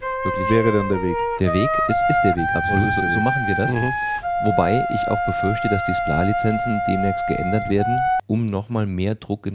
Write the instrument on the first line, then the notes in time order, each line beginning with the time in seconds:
flute
0.01 C5
0.92 A#4
1.44 D#5
1.88 F5
2.36 G5
3.72 G#5
4.22 F5
7.75 F#5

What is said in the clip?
wirklich Wäre dann der Weg. der Weg ist, ist der Weg, absolut. So, der so Weg. machen wir das. Wobei ich auch befürchte, dass die SPLA-Lizenzen demnächst geändert werden, um nochmal mehr Druck in